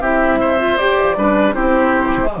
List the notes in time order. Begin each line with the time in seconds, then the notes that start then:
0.00 C4 E4 G4 E5
0.40 C5
0.58 F4
0.77 G4 D5
1.16 G3 D4 B4
1.53 C4 E4 G4 C5